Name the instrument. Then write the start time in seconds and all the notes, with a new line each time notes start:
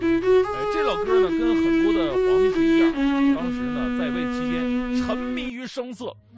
viola
0.01 E4
0.22 F#4
0.43 G#4
1.06 F#4
1.28 E4
2.10 F#4
2.54 E4
2.93 C#4
3.39 B3